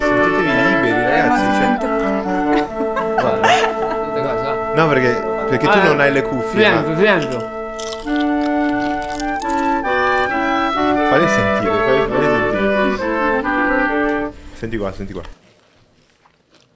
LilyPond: <<
  \new Staff \with { instrumentName = "flute" } { \time 4/4 \tempo 4 = 134 d''4 e''4 fis''4 g''4 | e''4 fis''4 e''2~ | e''1~ | e''1~ |
e''2 fis''2~ | fis''8 g''8 a''4 g''2 | fis''4 e''2 d''4~ | d''4 c''4 b'4 a'4 | }
  \new Staff \with { instrumentName = "oboe" } { \time 4/4 a'2. b'4 | a'1~ | a'1~ | a'1~ |
a'1~ | a'2 d''4 e''4~ | e''8 d''4. cis''4 a'4 | b'4 a'4 g'2 | }
  \new Staff \with { instrumentName = "clarinet" } { \time 4/4 fis'4 e'4 d'2 | cis'4 d'4 cis'2~ | cis'1~ | cis'1~ |
cis'2 d'2~ | d'4 e'4 fis'4 e'4 | fis'8 a'8 b'4 a'8 g'8 fis'4 | g'8 fis'8 e'8 d'16 c'16 d'2 | }
  \new Staff \with { instrumentName = "bassoon" } { \time 4/4 d'4 cis'4 d'4 g4 | a8 g8 fis8 d8 a2~ | a1~ | a1~ |
a2 d'2~ | d'4 cis'4 b4 cis'4 | d'4 g4 a4 d4 | g4 a4 b8 c'8 d'4 | }
>>